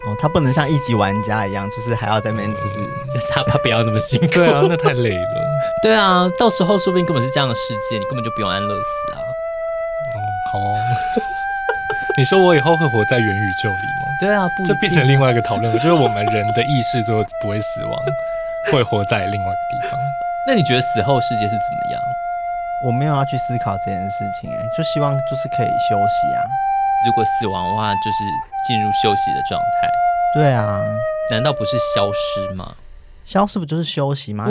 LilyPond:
\new Staff \with { instrumentName = "flute" } { \time 4/4 \tempo 4 = 59 b'2 cis''4 d''4 | b'4 e''4 c''2 | d''4 e''4 fis''4 g''4~ | g''2. f''4~ |
f''4 e''4. f''4.~ | f''1 | e''4 f''4 g''4 a''4 | g''4 f''4 dis''4 d''4 | }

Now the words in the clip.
哦，他不能像一级玩家一样，就是还要在那边，就是、嗯、 他他不要那么辛苦。对啊，那太累了。对啊，到时候说不定根本是这样的世界，你根本就不用安乐死啊。哦，好哦。你说我以后会活在元宇宙里吗？对啊，不啊，这变成另外一个讨论。就是我们人的意识最后不会死亡，会活在另外一个地方。那你觉得死后世界是怎么样？我没有要去思考这件事情，哎，就希望就是可以休息啊。如果死亡的话，就是进入休息的状态。对啊，难道不是消失吗？消失不就是休息吗？